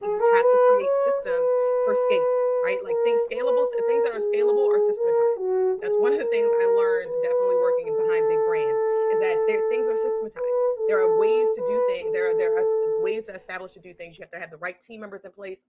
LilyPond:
\new Staff \with { instrumentName = "horn" } { \time 4/4 \tempo 4 = 145 gis'8 ais'8 b'4 cis''4 b'4~ | b'2. ais'4 | b'4 ais'4 gis'2 | ais'4 fis'4 gis'4 ais'4~ |
ais'4 b'2 a'4~ | a'1~ | a'4 b'4 a'2 | b'4 a'2. | }